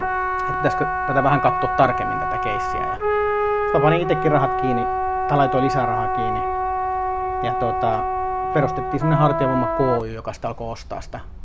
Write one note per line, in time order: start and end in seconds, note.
0.00 2.99 F#4
3.00 4.00 G#4
4.00 9.00 F#4
9.00 10.00 E4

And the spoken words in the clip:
että pitäisikö tätä vähän katsoa tarkemmin tätä keissiä ja mä panin itsekin rahat kiinni tai laitoin lisää rahaa kiinni ja tota, perustettiin semmoinen hartiavamma KY, joka sitten alkoi ostaa sitä